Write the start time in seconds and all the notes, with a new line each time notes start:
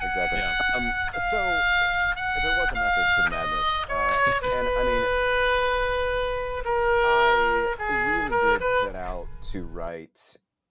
0.00 F#5
1.13 F5
2.15 F#5
2.74 F5
3.30 D#5
3.88 C#5
4.41 B4
6.65 A#4
7.78 G#4
8.30 A#4
8.60 B4